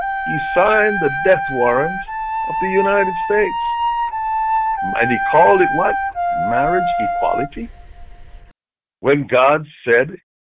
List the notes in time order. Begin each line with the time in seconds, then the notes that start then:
0.00 G5
2.06 A5
3.41 A#5
4.10 A5
4.76 G5
6.14 F5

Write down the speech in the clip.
he signed the death warrant of the United States. And he called it what? Marriage equality. When God said